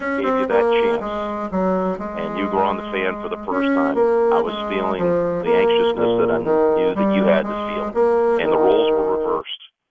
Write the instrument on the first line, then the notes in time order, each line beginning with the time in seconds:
bassoon
0.00 C#4
0.22 C4
0.49 A#3
0.99 G#3
1.51 F#3
1.98 G#3
3.50 C#4
3.94 A#3
4.46 G#3
4.97 F3
5.44 A#3
5.96 A#2
6.43 D#3
6.94 G3
7.42 G#3
7.94 A#3
8.41 D#3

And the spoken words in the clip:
gave you that chance and you were on the fan for the first time. I was feeling the anxiousness that I knew that you had to feel, and the roles were reversed.